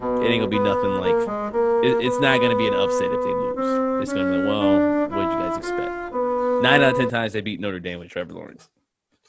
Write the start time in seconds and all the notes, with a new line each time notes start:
0.00 B2
0.51 B3
1.02 A#3
1.26 G#3
1.51 A#3
2.02 B3
3.55 C4
4.05 C#4
4.58 D4
5.10 E4
5.62 F4
6.11 B3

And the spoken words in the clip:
it ain't gonna be nothing like it, it's not gonna be an upset if they lose. It's gonna be like, well, what did you guys expect? Nine out of ten times they beat Notre Dame with Trevor Lawrence.